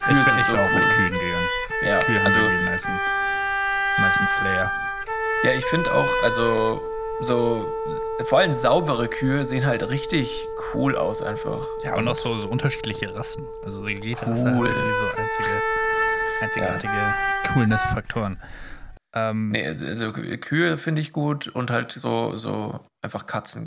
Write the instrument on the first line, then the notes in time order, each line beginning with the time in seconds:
oboe
0.01 G4
0.55 A4
1.11 B4
1.69 A4
2.82 G4
5.06 A4
5.61 B4
6.72 A4
14.59 B4
15.14 A4
16.84 G4
17.69 F#4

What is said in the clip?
Kühe ich bin, sind ich so auch cool. mit Kühen gegangen. Ja, Kühe haben also, irgendwie einen niceen, niceen Flair. ja, ich finde auch, also so, vor allem saubere Kühe sehen halt richtig cool aus einfach. Ja, und auch so, so unterschiedliche Rassen. Also jede Rasse hat Cool. irgendwie so einzige, einzigartige Coolness-Faktoren. Ähm, Nee, also Kühe finde ich gut und halt so, so einfach Katzen.